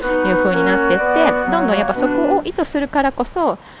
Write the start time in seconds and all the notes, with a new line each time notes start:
0.00 B3 D#4 F#4 B4
0.48 A#3 C#4 C#5
0.97 B3 D5
1.46 F#3 C#5
1.70 A#3
1.91 B2 D4 B4